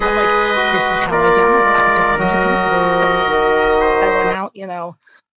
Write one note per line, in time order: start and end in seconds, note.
0.00 1.08 G#3
0.00 0.54 G#4
0.00 1.10 B4
0.00 1.08 D#5
0.55 1.10 F#4
1.09 1.63 A#3
1.09 2.18 F4
1.09 3.80 A#4
1.09 2.19 D5
1.63 2.18 G#3
2.18 2.69 F#3
2.18 4.35 F#4
2.18 4.35 D#5
2.69 3.23 F3
3.27 4.35 D#3
3.80 4.34 C5